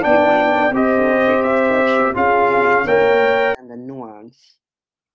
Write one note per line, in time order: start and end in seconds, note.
0.00 0.71 B3
0.00 0.71 D4
0.00 0.74 D5
0.00 0.74 G5
0.71 2.12 C4
0.71 2.14 G4
0.71 2.15 C5
0.71 1.42 D#5
1.42 2.13 E5
2.14 2.84 C#4
2.14 2.85 F4
2.14 2.84 G#4
2.14 2.87 F5
2.84 3.55 A#3
2.84 3.55 A#4
2.84 3.55 C#5
2.84 3.55 G5